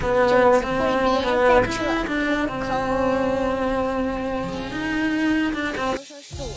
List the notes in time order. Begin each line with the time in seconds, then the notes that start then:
0.02 B3
0.62 C4
1.23 B3
1.65 E4
2.07 D4
2.48 C4
4.71 D#4
5.53 D4
5.76 C4